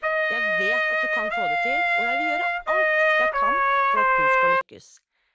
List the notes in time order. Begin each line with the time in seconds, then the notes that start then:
0.02 D#5
1.30 F5
2.66 D#5
3.32 C#5
3.96 C5